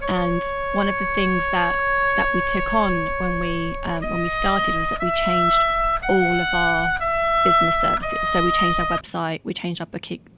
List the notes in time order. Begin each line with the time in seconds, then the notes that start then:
0.00 C#5
4.00 D#5
4.99 E5
6.02 F#5
7.00 E5
8.01 D#5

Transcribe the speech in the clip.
And one of the things that that we took on when we um, when we started was that we changed all of our business services. So we changed our website, we changed our booking